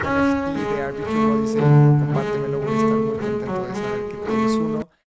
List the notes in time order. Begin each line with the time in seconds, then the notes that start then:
0.03 C#4
0.55 G#3
1.06 A3
1.59 D3
2.13 G#3
2.66 A3
3.20 G#3
3.47 F#3
3.73 G#3
4.28 A3